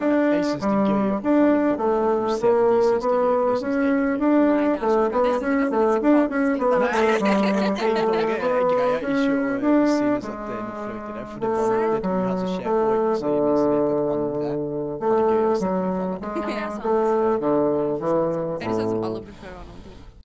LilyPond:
\new Staff \with { instrumentName = "bassoon" } { \time 4/4 \tempo 4 = 100 d'4 g4 d'4 a4 | ais4 b4 cis'4 d'4 | a8 b8 cis'8 a8 d'8 cis'8 b8 a8 | g4 a4 b4 cis'4 |
d'4 gis2 a4 | fis4 a4 d2~ | d4 a4 fis4 gis4 | a4 d4 e4 a,4 | }